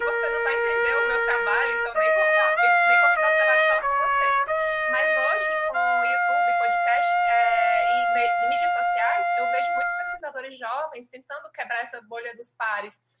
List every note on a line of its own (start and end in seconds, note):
0.00 1.91 A#4
1.94 2.56 D#5
2.56 3.16 F5
3.16 3.80 D#5
3.82 4.45 C#5
4.47 5.73 D#5
5.73 10.20 F5